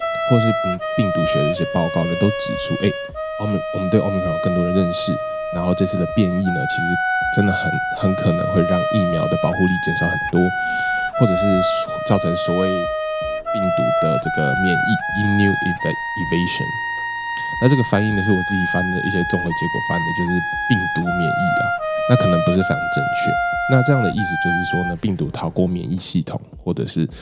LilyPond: \new Staff \with { instrumentName = "clarinet" } { \time 4/4 \tempo 4 = 77 e''4 dis''4 cis''2 | dis''1~ | dis''16 fis''2 dis''4.~ dis''16~ | dis''16 gis''4 fis''4 e''4 dis''8.~ |
dis''4~ dis''16 e''4 fis''4 gis''8.~ | gis''16 ais''2~ ais''8. gis''4~ | gis''4 ais''4 gis''4 f''4 | dis''4 f''2 g''4 | }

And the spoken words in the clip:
或是病病毒学的一些报告呢，都指出，哎，奥密我们对奥密克戎有更多的认识，然后这次的变异呢，其实真的很很可能会让疫苗的保护力减少很多，或者是造成所谓 病毒的这个免疫 immune evasion。那这个翻译呢，是我自己翻的一些综合结果翻的，就是病毒免疫啦，那可能不是非常正确。那这样的意思就是说呢，病毒逃过免疫系统，或者是